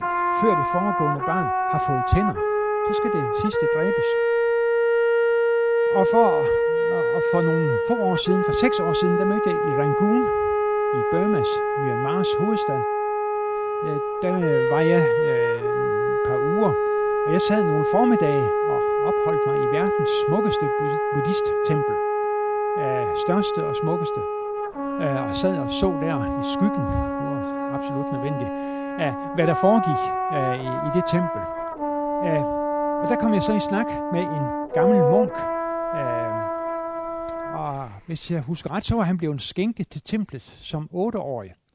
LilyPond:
\new Staff \with { instrumentName = "trombone" } { \time 4/4 \tempo 4 = 51 f'4 fis'4 gis'4 ais'4~ | ais'2. gis'4~ | gis'1~ | gis'16 ais'4 gis'2~ gis'8.~ |
gis'1~ | gis'4 cis'2.~ | cis'4 fis'4 e'4 d'4~ | d'4. b8 e'2 | }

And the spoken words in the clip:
før det foregående barn har fået tænder, så skal det sidste dræbes. Og for, og for nogle få år siden, for seks år siden, der mødte jeg i Rangoon, i Burmas, Myanmars hovedstad. Øh, der øh, var jeg øh, et par uger, og jeg sad nogle formiddage og opholdt mig i verdens smukkeste buddhisttempel. Øh, største og smukkeste. Øh, og sad og så der i skyggen, det var absolut nødvendigt, øh, hvad der foregik øh, i, i det tempel. Øh, og der kom jeg så i snak med en gammel munk, øh, og hvis jeg husker ret, så var han blevet skænket til templet som otteårig.